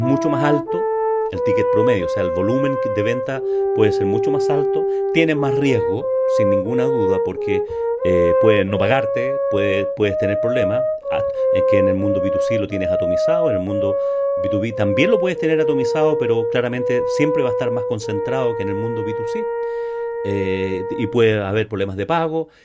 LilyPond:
\new Staff \with { instrumentName = "horn" } { \time 4/4 \tempo 4 = 90 e'4 a'4 b'4 c''4~ | c''4 g'2. | gis'8 ais'8 c''4 ais'4 gis'8 ais'8 | c''4 cis''2 dis''4~ |
dis''8 cis''8 c''4 cis''4 dis''4~ | dis''8 cis''4. c''4 ais'4~ | ais'4 b'2 ais'4~ | ais'1 | }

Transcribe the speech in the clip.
mucho más alto, el ticket promedio, o sea, el volumen de venta puede ser mucho más alto, tiene más riesgo, sin ninguna duda, porque eh, puede no pagarte, puede, puedes tener problemas, que en el mundo B2C lo tienes atomizado, en el mundo B2B también lo puedes tener atomizado, pero claramente siempre va a estar más concentrado que en el mundo B2C. Eh, y puede haber problemas de pago.